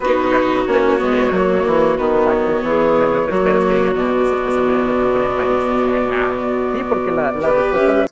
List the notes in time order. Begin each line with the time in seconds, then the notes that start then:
0.00 B3 D#4 F#4 B4
0.66 A#3 C#4 C#5
0.98 G#3 B3
1.30 F#3 A#3
1.66 E3
1.97 D#3 B3 B4
2.30 C#5
2.62 E3 G#4
3.27 F#3 A#3 F#4
3.94 B2 B3 D5
7.41 B3 G4 B4
7.74 C#4 E5